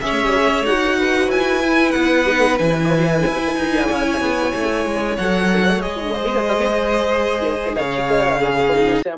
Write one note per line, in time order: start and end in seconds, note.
0.00 0.63 C#4
0.00 0.65 G#4
0.00 0.98 C#5
0.00 0.65 E5
0.63 1.28 D#4
0.63 1.62 F#4
0.63 1.30 F#5
0.98 3.88 B4
1.28 1.92 E4
1.28 1.91 G#5
1.62 2.25 E4
1.91 2.59 B3
1.91 2.56 F#5
2.25 2.58 D#4
2.58 3.23 E3
2.58 5.19 E4
2.58 5.16 G#5
3.26 3.56 E4
3.56 3.88 D#4
3.89 4.20 C#4
3.89 6.14 C#5
4.20 4.52 B3
4.54 4.85 A3
4.85 5.17 G#3
5.17 5.82 F#3
5.17 5.81 A4
5.17 5.81 F#5
5.81 7.76 G#3
5.81 8.39 G#4
5.81 7.75 D#5
6.14 7.75 C5
7.76 9.03 C#3
7.76 8.40 C#5
7.76 9.03 F5
8.40 8.73 C#4
8.40 9.03 G#4
8.73 9.03 D#4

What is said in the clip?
chido, qué chido que tu novia, que no sé qué, y incluso si la novia de repente ya va a salir con ellos frecuentemente, se la hacen su amiga también. Y aunque la chica a lo mejor no sea